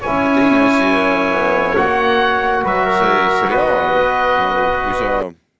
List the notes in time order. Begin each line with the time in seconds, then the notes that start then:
0.00 C#4 E4 C#5 G#5
1.31 B3
1.76 A#3 F#4 F#5
2.63 F#3 B4 E5
2.85 A#4
3.48 B3 B4 D#5